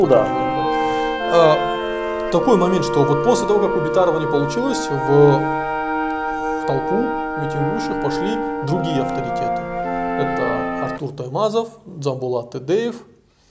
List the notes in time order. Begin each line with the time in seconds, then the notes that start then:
0.00 C4 D#4 C5
0.06 G5
0.62 A#3
1.17 A3 F4 F5
1.78 D#5
2.34 A#3 A#4 D5
4.62 D#4 G5
6.36 D#3
7.52 D4
8.66 F3 C4 F5
9.24 A#3
9.83 C4 A4
10.39 D#5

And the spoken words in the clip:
Ну, да, да, а, такой момент, что вот после того, как у Битарова не получилось, в, в толпу митингующих пошли другие авторитеты. Это Артур Таймазов, Дзамбулат Тедеев